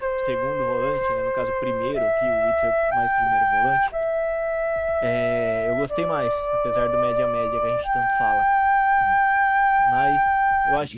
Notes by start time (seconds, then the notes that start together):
0.00 C5
1.94 E5
2.91 G5
3.92 E5
5.88 D5
7.83 G5